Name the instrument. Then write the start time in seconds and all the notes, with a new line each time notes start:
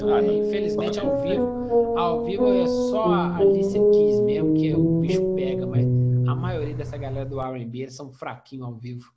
tuba
0.00 G#3
1.02 C#4
1.35 B3
1.69 A#3
2.37 B3
3.03 F3
3.38 G3
3.73 G#3
4.38 D#3
4.72 E3
5.07 F#3
5.73 B2